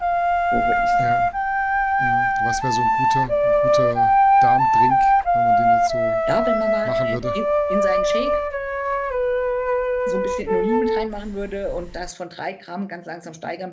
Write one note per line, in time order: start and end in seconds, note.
0.00 1.30 F5
1.32 2.60 G5
2.60 3.25 A5
3.28 3.93 D5
3.94 4.57 G5
4.57 4.89 A5
4.89 5.22 G5
5.24 5.88 F5
5.88 7.18 E5
7.22 8.51 D5
8.51 9.10 C#5
9.10 10.41 B4
10.46 11.11 A4